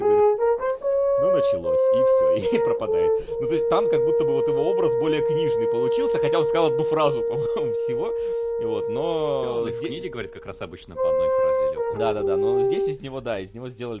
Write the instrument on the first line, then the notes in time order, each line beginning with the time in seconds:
horn
0.00 G#4
0.38 A#4
0.59 C5
0.81 C#5
1.62 C5
2.41 A#4
2.84 A4
3.27 A#4
10.95 C5
11.76 A#4
11.96 G#4
12.18 G4